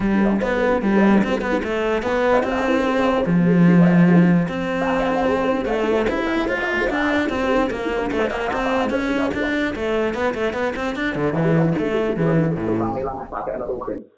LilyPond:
\new Staff \with { instrumentName = "cello" } { \time 4/4 \tempo 4 = 148 g4 b4 g4 c'8 b8 | a4 b4 c'2 | f2. c'4~ | c'2 a4 e'4 |
f'4 d'4 c'4 ais4 | a8 ais8 c'4 cis'4 d'4 | a4 b8 a8 b8 c'8 d'8 d8 | e4 a4 e4 a,4 | }